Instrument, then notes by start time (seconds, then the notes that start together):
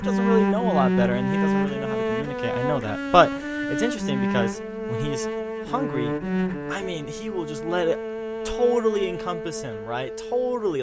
cello
0.01 G3
0.55 F#3
1.12 G3
1.69 A3
2.24 B3
2.84 C#4
3.40 D4
3.98 G3
4.53 A3
5.67 D3
6.21 F#3
6.52 D3
6.79 A3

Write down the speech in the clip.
doesn't really know a lot better, and he doesn't really know how to communicate. I know that, but it's interesting because when he's hungry, I mean, he will just let it totally encompass him, right? Totally.